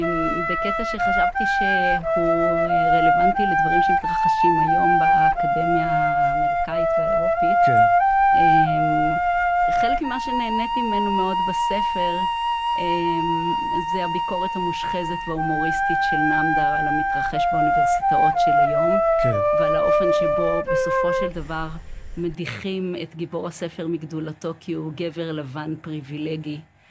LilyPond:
\new Staff \with { instrumentName = "flute" } { \time 4/4 \tempo 4 = 90 e''4. f''8 g''4 e''4 | f''4 g''4 a''4 g''4 | f''2 e''4 f''4 | g''4 f''2 ais''4~ |
ais''1~ | ais''2. g''4~ | g''2 f''4 g''8 f''8 | e''4 d''2 c''4 | }